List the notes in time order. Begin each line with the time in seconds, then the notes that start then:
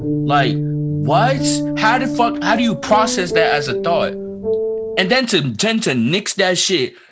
0.00 D3
1.36 D4
2.50 C#4
2.88 B3
3.29 A3
3.66 G3
4.42 A3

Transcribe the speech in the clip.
Like, what? How the fuck? How do you process that as a thought? And then to tend to nix that shit